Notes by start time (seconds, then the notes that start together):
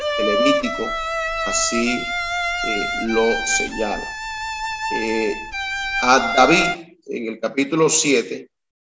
0.00 D5
0.63 E5
1.84 F5
3.08 G5
3.70 A5
5.51 G5
6.17 F5